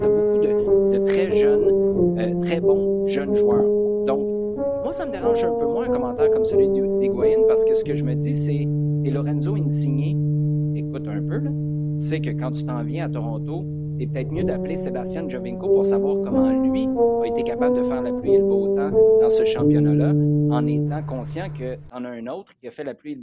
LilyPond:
\new Staff \with { instrumentName = "tuba" } { \time 4/4 \tempo 4 = 92 gis4 g4 gis8 g8 f4 | g4 gis2 cis'4 | ais4 b8 a8 g4 a4 | d1~ |
d1~ | d2 fis2 | g4 c'4 ais4 b4 | g4 a4 d2 | }